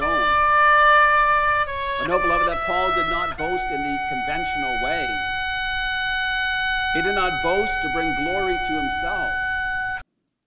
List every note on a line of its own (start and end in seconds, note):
0.00 1.66 D5
1.66 2.08 C#5
2.10 2.50 D5
2.50 3.33 E5
3.37 10.02 F#5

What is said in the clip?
own. But know, beloved, that Paul did not boast in the conventional way. He did not boast to bring glory to himself.